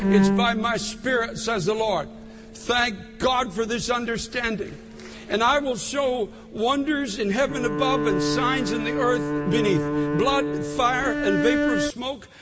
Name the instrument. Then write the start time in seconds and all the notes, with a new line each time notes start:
cello
0.00 G3
0.43 A3
7.49 D3
11.03 D4